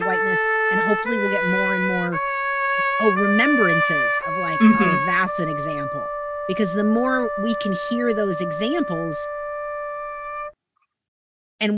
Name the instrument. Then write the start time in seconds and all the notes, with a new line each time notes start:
trumpet
0.00 A4
1.05 B4
2.12 C#5
3.16 D5
4.21 C#5
5.25 D5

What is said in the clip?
whiteness and hopefully we'll get more and more oh remembrances of like oh, mm-hmm. oh that's an example. Because the more we can hear those examples and